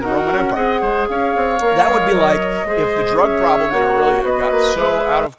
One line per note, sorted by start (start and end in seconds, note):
0.00 0.30 D#4
0.00 0.53 F#4
0.00 0.53 A#4
0.00 1.07 F#5
0.32 0.56 C#4
0.53 0.81 C4
0.53 1.59 G#4
0.53 0.81 D#5
0.81 1.08 G#3
0.81 1.07 C5
1.07 1.35 C#4
1.07 2.67 C#5
1.07 2.12 F5
1.36 1.60 C4
1.60 1.86 A#3
1.60 2.66 A#4
1.87 2.11 G#3
2.11 2.64 F#3
2.11 3.18 D#5
2.64 3.16 G#3
2.64 3.71 G#4
2.64 3.16 C5
3.16 3.69 C#4
3.16 4.21 C#5
3.16 3.70 E5
3.70 4.23 A#3
3.70 4.75 F#4
3.70 4.22 F#5
4.23 4.49 B3
4.23 5.27 B4
4.23 4.76 D#5
4.50 4.75 A#3
4.75 5.27 G#3
4.75 5.27 G#4
4.75 5.27 E5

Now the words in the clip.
the Roman Empire. That would be like if the drug problem in Orillia got so out of